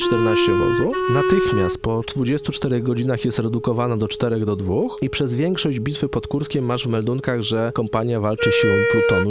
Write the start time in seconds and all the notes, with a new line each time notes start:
0.00 F4
0.90 F#4
1.74 G#4
8.37 A#4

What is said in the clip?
14 wozów, natychmiast po 24 godzinach jest redukowana do 4 do 2 i przez większość bitwy pod Kurskiem masz w meldunkach, że kompania walczy siłą plutonu,